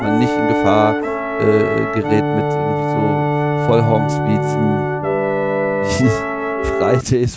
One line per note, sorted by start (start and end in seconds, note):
0.00 1.01 D4
0.00 1.02 D4
0.00 4.00 A4
0.00 1.01 F#5
1.02 2.02 A3
1.02 2.00 C#4
1.02 2.02 E5
2.00 5.01 D3
2.00 6.00 D4
2.00 5.02 F#5
4.03 5.02 F#4
5.01 6.01 G3
5.01 6.02 B4
5.01 7.01 E5
6.01 7.01 A3
6.01 7.01 C#4
6.01 6.53 A4
6.55 7.01 G4